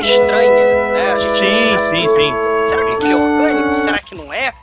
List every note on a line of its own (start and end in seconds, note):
0.00 1.97 G#3
0.00 1.02 B3
0.00 2.01 B4
0.00 1.00 E5
1.02 2.99 E4
1.02 2.01 D5
1.99 2.98 A3
1.99 3.97 A4
1.99 3.01 C#5
2.99 3.48 D4
2.99 3.97 D4
2.99 3.97 F#5
3.48 3.97 C#4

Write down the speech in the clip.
estranha, né? A gente Sim, não sabe sim, sim. Será que Sim. aquele é orgânico? Será que não é?